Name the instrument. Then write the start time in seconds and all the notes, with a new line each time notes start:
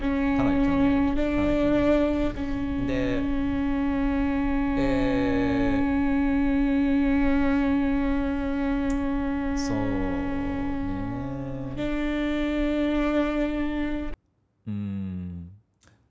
viola
0.00 C#4
1.16 D4
2.35 C#4
11.76 D4